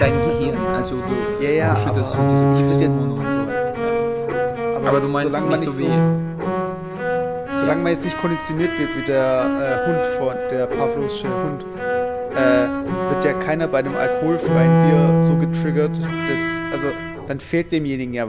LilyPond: \new Staff \with { instrumentName = "double bass" } { \time 4/4 \tempo 4 = 112 ais4 fis4 gis4 gis,4 | cis2 cis'8 b8 ais4 | b8 ais8 gis4 fis4 e4 | fis4 b4 cis'4 dis'4 |
e'4 dis'8 cis'8 b2 | ais8 gis8 fis4 b4 cis'4 | fis2 b4 e4~ | e2 e'2 | }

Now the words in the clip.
dein also- Gehirn. Also, du, äh, Ja, ja, du schüttest so diese jetzt- Glückshormone und so weiter. Ja. aber, Aber, du meinst solange man nicht so wie. solange man jetzt nicht konditioniert wird wie der äh, Hund von der Pavlovsche Hund, äh, wird ja keiner bei einem alkoholfreien Bier so getriggert, dass, also dann fehlt demjenigen ja